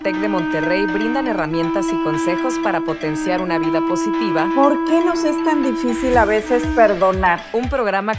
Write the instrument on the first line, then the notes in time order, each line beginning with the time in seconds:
clarinet
0.00 D#4
1.49 E4
2.98 D#4
3.44 E4
6.41 D#4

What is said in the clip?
TEC de Monterrey brindan herramientas y consejos para potenciar una vida positiva. ¿Por qué nos es tan difícil a veces perdonar? Un programa